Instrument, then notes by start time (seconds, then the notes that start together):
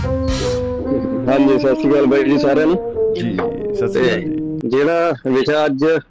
tuba
0.03 C4
0.41 B3
0.84 C4
1.27 D4
1.68 D#4
2.33 D4
2.51 C4
2.72 A#3
2.94 A3
3.15 F3
3.39 A#3
3.58 G#3
3.74 G3
4.00 F3
4.21 D#3